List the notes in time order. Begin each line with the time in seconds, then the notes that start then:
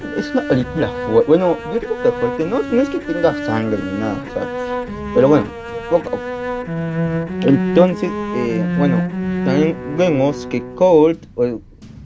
0.00 D4
0.63 B3
1.21 A#3
1.84 B3
2.40 C#4
3.04 D4
3.63 C#4
4.28 B3
4.87 G#3
5.45 A#3
6.05 B3
6.66 E3
7.28 F#3
7.89 G#3
8.49 F3
9.11 F#3
9.70 B2